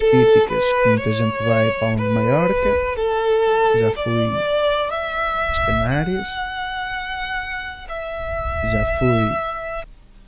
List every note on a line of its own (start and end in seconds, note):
0.00 0.46 A4
0.48 0.97 B4
0.97 1.95 C#5
1.97 2.96 B4
2.96 3.94 A4
3.96 4.90 D5
4.90 5.88 E5
5.91 7.87 F#5
7.88 9.84 E5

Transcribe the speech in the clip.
típicas que muita gente vai para Palma de Maiorca. Já fui às Canárias. Já fui